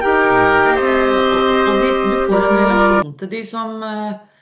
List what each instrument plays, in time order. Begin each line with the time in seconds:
0.00 bassoon D#4, clarinet G4, oboe A#4, flute G5
0.75 bassoon C4, oboe C5, flute D#5
2.29 bassoon G3, oboe A#4, flute D5
2.68 clarinet F4